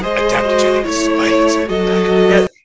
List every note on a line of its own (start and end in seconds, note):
0.00 0.85 G#3
0.00 0.41 G#4
0.00 0.83 C5
0.00 0.85 D#5
0.45 0.83 F#4
0.83 1.68 A3
0.83 1.65 E4
0.83 1.65 C#5
0.83 1.68 C#5
1.65 2.47 F#3
1.65 2.47 F#4
1.65 2.47 A4
1.65 2.47 D#5